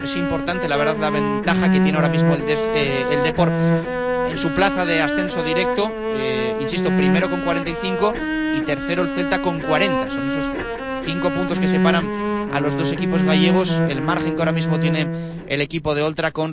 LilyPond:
\new Staff \with { instrumentName = "cello" } { \time 4/4 \tempo 4 = 125 cis'4 b8 a8 gis4 fis4 | e4 a4 b4 e4 | b4 cis'4 d'4 b4 | a2 fis4 cis'4 |
ais4 dis'4 cis'2 | c'4 cis'4 ais8 c'8 cis'4 | fis4 gis4 cis4 fis4~ | fis8 e8 dis4 e2 | }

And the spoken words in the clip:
es importante la verdad la ventaja que tiene ahora mismo el, eh, el en su plaza de ascenso directo, eh, insisto, primero con 45 y tercero el Celta con 40, son esos cinco puntos que separan a los dos equipos gallegos, el margen que ahora mismo tiene el equipo de Oltra con